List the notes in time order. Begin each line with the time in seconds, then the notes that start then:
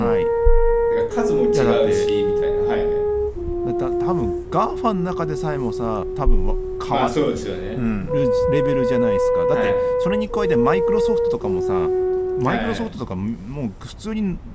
0.00 A#4
1.09 G#4
3.35 F4
4.46 F#4
8.07 B4
10.30 A#4
11.40 F#4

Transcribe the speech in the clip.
はい。だから数も違うしみたいな。はいはい。だ多分 GAFA の中でさえもさ多分わ変わまあそうですよね、うん。るレベルじゃないですか。だって、はい。それに加えてマイクロソフトとかもさマイクロソフトとかもう普通に